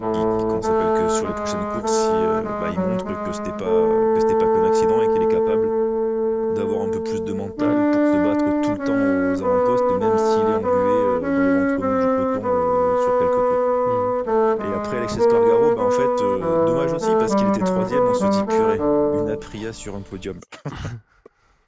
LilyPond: \new Staff \with { instrumentName = "bassoon" } { \time 4/4 \tempo 4 = 99 a,4 a4 gis4 a4 | gis8 fis8 gis4 a2~ | a1~ | a8 d'2 cis'4 b8~ |
b8 a4 b4 cis'4 c'8~ | c'8 b2. a8 | gis4 ais4 b4 e4 | a8 g8 fis8 b8 g8 a8 d4 | }